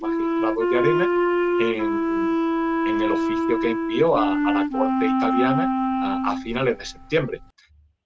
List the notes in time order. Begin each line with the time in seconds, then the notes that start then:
0.00 E4
0.57 F4
1.75 E4
4.11 D4
4.68 C4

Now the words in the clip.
magistrado de Arena en, el oficio que envió a, la Corte italiana a, finales de septiembre.